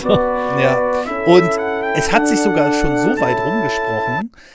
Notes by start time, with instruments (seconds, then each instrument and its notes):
0.00 tuba B3, trombone F#4, horn B4, trumpet D5
1.05 tuba C#4, trombone E4, horn A4, trumpet E5
1.58 trumpet F#5
1.82 trumpet G5
2.10 trombone D4, tuba D4, trumpet F#5
3.16 tuba C#4, trombone E4, trumpet A5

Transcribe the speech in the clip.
So. Ja, und es hat sich sogar schon so weit rumgesprochen,